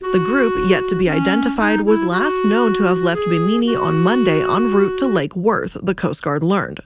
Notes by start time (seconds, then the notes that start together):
0.01 F#4
1.05 C#4
1.57 D#4
1.84 E4
2.10 F#4
3.11 G#4
3.65 F#4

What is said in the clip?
The group, yet to be identified, was last known to have left Bimini on Monday en route to Lake Worth, the Coast Guard learned.